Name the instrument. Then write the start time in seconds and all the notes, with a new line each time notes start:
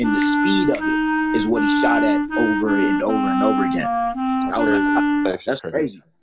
clarinet
0.02 D4
0.77 D#4
1.52 D4
2.28 D#4
2.64 D4
3.06 C4
3.80 A#3
4.14 C4
4.56 D4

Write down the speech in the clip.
and the speed of it is what he shot at over and over and over again. That's I was crazy. like, That's, that's crazy.